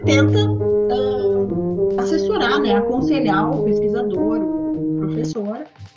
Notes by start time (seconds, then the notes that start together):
0.02 G#2
0.58 G#3
1.18 G3
1.50 F3
1.76 G3
2.40 G#3
2.66 A#3
2.97 D#3
3.54 G#3
4.16 D#4
4.74 D#3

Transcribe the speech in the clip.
tenta uh, assessorar, né? Aconselhar o pesquisador, o, o professor